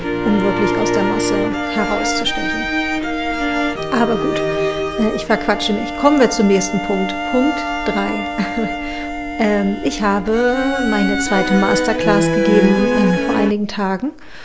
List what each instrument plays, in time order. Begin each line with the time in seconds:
0.00 cello A#2, viola D4, violin F4 A#4
1.50 cello A#3, violin A#4 F5
2.25 cello D#4, viola D#4, violin G5
3.03 cello A#3, violin F5
3.39 viola D4
3.75 cello D#3, viola G4, violin D#5
5.26 cello A#3, viola D4, violin F5
10.32 violin F#5
10.52 viola C#4
11.26 cello B3, viola D#4, violin B4
11.98 cello E3, viola E4, violin G#5
12.39 cello F#3
12.75 cello G#3, viola B3
13.15 cello A3, viola C#4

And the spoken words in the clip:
um wirklich aus der Masse herauszustechen. Aber gut, äh, ich verquatsche mich. Kommen wir zum nächsten Punkt. Punkt 3. ähm, ich habe meine zweite Masterclass gegeben äh, vor einigen Tagen.